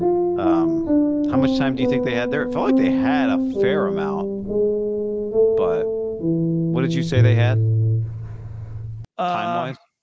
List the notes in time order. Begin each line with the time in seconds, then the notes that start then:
0.00 F4
0.40 E4
0.86 D4
1.31 C4
1.79 B3
2.65 C4
3.54 G3
4.48 G#3
5.31 A3
6.20 E3
7.14 A2